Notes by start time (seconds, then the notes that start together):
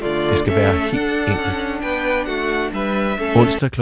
0.00 D3 A3 F4 D5
0.45 A3 C#4 A4 E5
0.92 D4 F#5
1.36 C#4
1.81 B3 B4 G5
2.24 A3 F#4 F#5
2.72 G3 B4 E5
3.18 A3 C#4 A4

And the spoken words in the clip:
Det skal være helt enkelt. Onsdag kl.